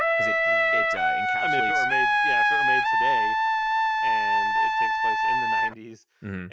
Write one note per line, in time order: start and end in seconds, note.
0.00 0.95 E5
0.95 1.90 F#5
1.90 2.84 G#5
2.84 5.69 A5